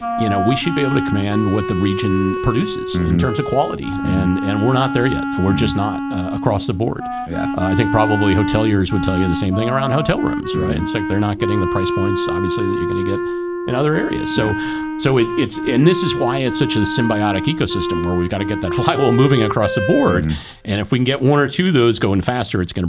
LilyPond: \new Staff \with { instrumentName = "clarinet" } { \time 4/4 \tempo 4 = 95 ais4 cis'4 fis'2~ | fis'4 gis'4 cis'2~ | cis'2. b8 cis'8 | d'2 cis'4 a4 |
d'8 fis'8 dis'4 f'2~ | f'2 dis'2 | f'8 dis'8 f'4 dis'2 | f'4 dis'8 f'8 g'4 c''4 | }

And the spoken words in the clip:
You know, we should be able to command what the region produces Mm-hmm. in terms of quality, and and we're not there yet. We're just not uh, across the board. Yeah. uh, I think probably hoteliers would tell you the same thing around hotel rooms, right? Mm-hmm. It's like they're not getting the price points, obviously, that you're going to get in other areas. So, so it, it's and this is why it's such a symbiotic ecosystem where we've got to get that flywheel moving across the board. Mm-hmm. And if we can get one or two of those going faster, it's going to